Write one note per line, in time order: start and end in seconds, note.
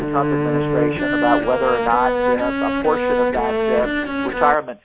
0.00 0.96 D3
0.98 1.43 D4
1.43 1.91 A#3
1.91 2.39 B3
2.39 2.85 C#4
2.85 3.33 B3
3.35 3.83 A3
3.84 4.07 D4
4.07 4.31 C#4
4.32 4.54 B3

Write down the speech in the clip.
the Trump administration about whether or not uh, a portion of that uh, retirement